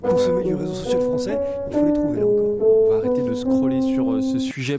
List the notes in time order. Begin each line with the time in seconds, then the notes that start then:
0.03 B3
0.43 F#3
0.85 B3
1.28 C#4
1.73 D4
2.15 G#3
2.59 A3
3.02 B3
3.44 C4